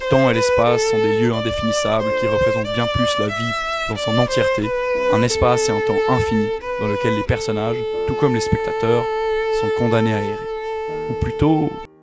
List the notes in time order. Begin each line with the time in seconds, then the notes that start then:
0.00 C5
0.32 B4
0.64 A4
1.32 D5
1.98 C5
2.64 D5
3.28 E5
3.95 D5
4.27 C5
4.62 B4
5.27 A4
6.61 B4
7.28 A4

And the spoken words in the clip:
temps et l'espace sont des lieux indéfinissables qui représentent bien plus la vie dans son entièreté, un espace et un temps infini dans lequel les personnages, tout comme les spectateurs, sont condamnés à errer. Ou plutôt,